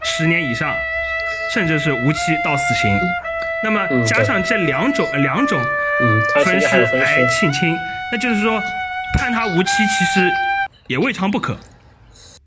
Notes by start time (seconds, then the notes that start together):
0.00 E5
2.14 F5
3.23 E5
5.36 D5
6.41 E5
7.49 F#5
9.65 G5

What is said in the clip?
十年以上，甚至是无期到死刑。那么加上这两种、呃两种分尸还。性侵，那就是说判他无期其实也未尝不可，